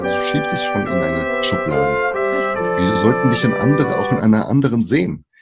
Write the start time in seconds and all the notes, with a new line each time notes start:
0.00 B3 G4 D5 G5
0.86 C4 C5 E5
1.26 B3
1.68 A3 F4 F5
2.13 G3 G4 E5
2.55 F3 A4 D5
3.39 G3 G4 B4
3.81 F#4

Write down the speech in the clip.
Also du schiebst dich schon in eine Schublade. Richtig. Wieso sollten dich dann andere auch in einer anderen sehen?